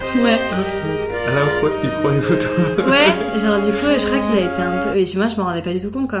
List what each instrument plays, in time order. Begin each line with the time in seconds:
0.00 tuba C4, cello G4, violin C5, clarinet D#5
0.53 tuba G3, violin A#4
0.82 tuba G#3
1.09 tuba A#3, cello F4, clarinet D5
1.38 tuba G#3
1.63 tuba G3, cello D#4, clarinet D#5
1.93 tuba D#3
2.18 tuba G#3, violin G#4, clarinet C5
2.74 cello C#4, tuba C#4, clarinet F5
3.86 cello G#3, tuba C4, clarinet D#5
4.38 tuba C#4, cello C#4, clarinet F5